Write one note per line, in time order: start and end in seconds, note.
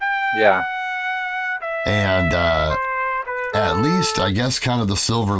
0.00 0.51 G5
0.51 1.60 F#5
1.61 2.69 E5
2.69 3.24 C5
3.26 3.52 B4
3.52 4.34 A4